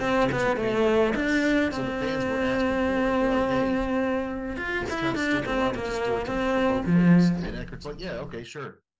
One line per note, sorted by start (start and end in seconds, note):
0.00 0.29 C4
0.31 0.56 B3
0.56 1.14 A3
1.15 1.71 D4
1.71 4.56 C4
4.56 4.85 F4
4.90 5.15 E4
5.15 5.43 D4
5.45 5.74 C4
5.74 6.26 A#3
6.26 6.83 C4
6.85 7.43 F3